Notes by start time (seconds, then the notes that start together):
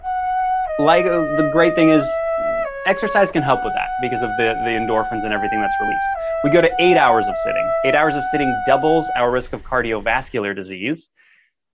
0.00 F#5
0.67 D#5
2.00 E5
2.64 C#5
3.34 F#5
5.34 G5
6.15 E5
6.68 F#5
7.31 E5
7.97 F#5